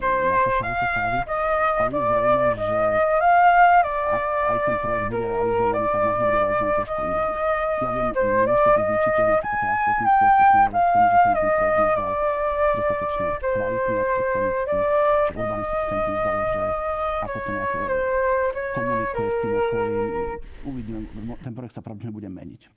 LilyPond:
\new Staff \with { instrumentName = "flute" } { \time 4/4 \tempo 4 = 94 c''4 f''4 dis''4 d''4 | dis''4 f''4 d''2 | ais'4 d''4.~ d''16 dis''4~ dis''16~ | dis''8. c''8 d''8 dis''4 gis''4 g''16~ |
g''8. f''4 dis''4 d''4~ d''16~ | d''4 c''2 d''4 | dis''2. cis''4 | c''4 cis''4 ais'2 | }